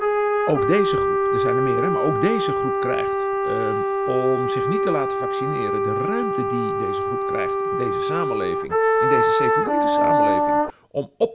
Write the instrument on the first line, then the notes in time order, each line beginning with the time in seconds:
trombone
0.00 G#4
0.53 G4
8.70 A4
9.67 D4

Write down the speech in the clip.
ook deze groep, er zijn er meer, maar ook deze groep krijgt um, om zich niet te laten vaccineren. De ruimte die deze groep krijgt in deze samenleving, in deze seculiere samenleving, om op